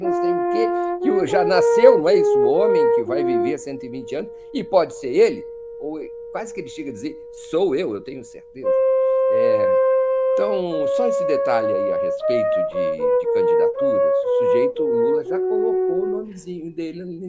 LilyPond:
\new Staff \with { instrumentName = "horn" } { \time 4/4 \tempo 4 = 118 f'2 fis'8 gis'8 ais'4 | gis'4 ais'4 f'4 ais'4~ | ais'1~ | ais'1~ |
ais'4 c''2.~ | c''4 cis''2. | dis''4 cis''8 b'8 ais'4 cis''4 | b'4 ais'4 fis'2 | }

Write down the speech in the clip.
não sei o quê, que já nasceu, não é isso? O homem que vai viver 120 anos, e pode ser ele, ou quase que ele chega a dizer, sou eu, eu tenho certeza. É, então, só esse detalhe aí a respeito de, de candidaturas, o sujeito, o Lula já colocou o nomezinho dele ali